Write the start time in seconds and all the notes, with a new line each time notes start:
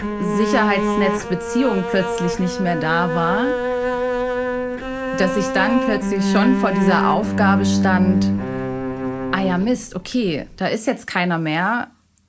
0.00 G#3
1.21 A#3
2.37 B3
4.80 C4
6.01 G3
7.21 G2
8.39 C3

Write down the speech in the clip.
Sicherheitsnetz Beziehung plötzlich nicht mehr da war, dass ich dann plötzlich schon vor dieser Aufgabe stand, ah ja Mist, okay, da ist jetzt keiner mehr,